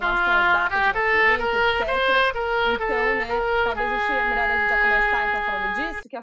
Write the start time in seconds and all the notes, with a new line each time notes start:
0.00 F4
0.70 G4
0.94 A4
1.38 A#4
1.87 C5
2.34 A#4
2.79 A4
3.29 A#4
3.75 G#4